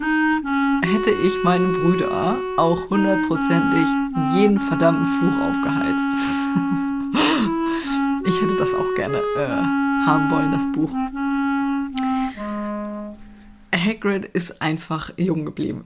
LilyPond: \new Staff \with { instrumentName = "clarinet" } { \time 4/4 \tempo 4 = 146 dis'4 cis'4 fis'2~ | fis'2. dis'4 | cis'2 c'4 cis'4~ | cis'1~ |
cis'2 e'4 cis'4 | fis'2 gis'4 cis'4~ | cis'2~ cis'8 c'8 cis'4~ | cis'4 c'4 gis2 | }